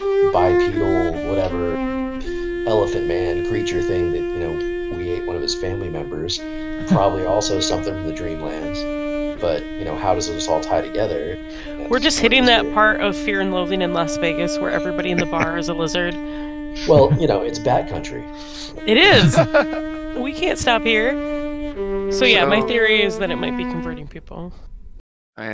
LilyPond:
\new Staff \with { instrumentName = "viola" } { \time 4/4 \tempo 4 = 80 g'8 f'8 e'8 d'8 c'4 f'4~ | f'1~ | f'8 dis'2. d'8~ | d'8 dis'2. d'8~ |
d'1~ | d'1~ | d'4 dis'2~ dis'8 d'8~ | d'4 g4 a4 b4 | }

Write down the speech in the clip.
bipedal, whatever, elephant man creature thing that you know we ate one of his family members. Probably also something from the Dreamlands. But you know, how does this all tie together? We're just hitting that part of Fear and Loathing in Las Vegas where everybody in the bar is a lizard. Well, you know, it's Bat Country. It is. we can't stop here. So yeah, my theory is that it might be converting people. Man,